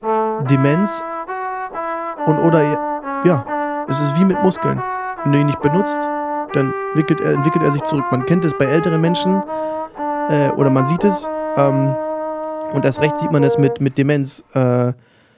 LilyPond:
\new Staff \with { instrumentName = "trombone" } { \time 4/4 \tempo 4 = 139 a4 e'2 fis'4 | e'4 d'2 cis'4 | d'4 e'4 d'8 e'8 fis'4 | e'4 d'2 g'4~ |
g'4 f'4 dis'8 f'8 g'4 | gis'4 d'4 dis'4 d'4~ | d'8 dis'8 f'8 d'8 dis'2~ | dis'2 d'4 ais4 | }